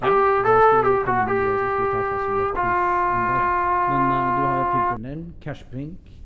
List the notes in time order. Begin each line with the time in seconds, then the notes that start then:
0.02 G4
0.44 A4
0.83 G4
1.06 F#4
1.27 G4
2.55 F4